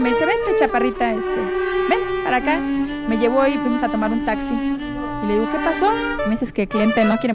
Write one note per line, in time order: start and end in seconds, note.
0.00 0.46 A#4
0.46 0.69 A4
0.69 0.93 G4
0.96 2.39 F#4
2.39 2.87 C#4
2.87 4.30 D4
4.30 4.78 C#4
4.78 6.22 D4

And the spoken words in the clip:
me dice, vente, chaparrita, este, ven para acá. Me llevó y fuimos a tomar un taxi. Y le digo, ¿qué pasó? me dice, que el cliente no quiere